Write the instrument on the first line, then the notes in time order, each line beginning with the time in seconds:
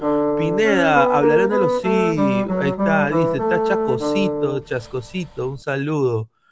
bassoon
0.00 D3
0.62 C#4
0.92 B3
1.20 A#3
1.49 B3
1.83 A3
2.16 G3
2.48 F#3
2.77 G3
3.10 E3
3.37 A3
3.98 D3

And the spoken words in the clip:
Pineda, hablarán de los sí, ahí está, dice, está chacosito, chascosito, un saludo.